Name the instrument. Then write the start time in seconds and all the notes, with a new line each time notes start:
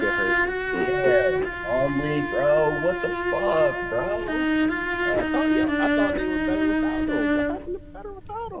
cello
0.00 F4
0.47 F#4
1.44 F4
4.27 D#4
4.68 F4
5.21 D#4
5.67 D4
6.17 D#4
7.08 D4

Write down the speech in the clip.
get hurt. Damn, Conley, bro. What the fuck, bro? I Uh, thought, yo, I thought they were better without him. What happened to better without